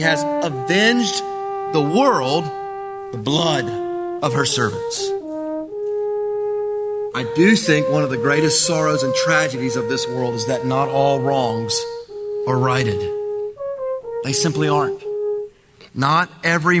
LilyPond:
\new Staff \with { instrumentName = "horn" } { \time 4/4 \tempo 4 = 124 d'4 g'2.~ | g'2~ g'8. f'4~ f'16~ | f'8. ais'8 gis'8 ais'8 g'8 dis'4 gis'16~ | gis'2~ gis'8. ais'4 c''16~ |
c''8. ais'4 c''2 ais'16~ | ais'1~ | ais'4 gis'2. | cis''8 c''8 ais'8 gis'8 g'4 gis'4 | }